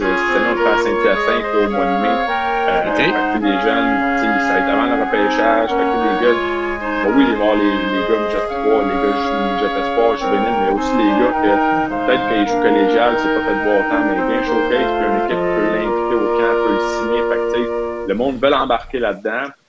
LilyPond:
<<
  \new Staff \with { instrumentName = "flute" } { \time 4/4 \tempo 4 = 106 cis''2 dis''4 f''4 | g''4 gis''8 fis''8 f''2~ | f''8 fis''8 gis''4 fis''4 gis''4~ | gis''2 dis''4 f''4~ |
f''2 g''4 gis''4 | g''4 f''2 g''4~ | g''2 f''4 dis''4 | d''1 | }
  \new Staff \with { instrumentName = "oboe" } { \time 4/4 gis'4 ais'8 cis''4 c''8 cis''4~ | cis''4 c''4 gis'2~ | gis'2 cis''2 | c''8 ais'8 c''2 cis''4~ |
cis''2. c''4 | ais'4 c''4 ais'2~ | ais'4 c''2 a'4 | ais'1 | }
  \new Staff \with { instrumentName = "clarinet" } { \time 4/4 f'2 gis'2 | ais'4 dis'4 cis'2~ | cis'4 dis'4 cis'8 dis'8 f'4 | dis'8 cis'8 dis'4 gis'2~ |
gis'2 ais'4 dis'4~ | dis'2 d'4 dis'4~ | dis'2 f'2~ | f'1 | }
  \new Staff \with { instrumentName = "bassoon" } { \time 4/4 cis'8 c'8 ais4 gis4 cis'8 c'8 | ais4 gis4 cis'4 cis4 | cis'4 c'4 ais4 gis4~ | gis2. cis'4~ |
cis'2 c'8 ais8 c'8 d'8 | dis'4 gis4 ais4 dis4 | dis'8 d'8 c'8 ais8 a4 f4 | ais1 | }
>>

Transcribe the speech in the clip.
Euh, Cette année, on le fait à Saint-Hyacinthe au mois de mai. Euh, fait que, les jeunes, ça va être avant le repêchage. Fait que, des gars, bon, oui, il va y avoir les, les gars midget 3, les gars midget espoir, juvénile, mais aussi les gars que peut-être qu'ils jouent collégial, c'est pas fait de boire autant, mais bien showcase, puis une équipe peut l'inviter au camp, peut le signer. Fait que, le monde veut embarquer là-dedans.